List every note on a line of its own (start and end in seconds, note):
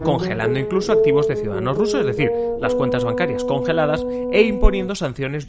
0.00 0.19 E3
0.19 0.41 F#3
0.42 0.86 G#3
0.89 1.31 A3
1.31 1.51 G#3
1.51 1.72 F#3
1.72 2.16 G#3
2.17 2.61 A#3
2.61 4.88 B3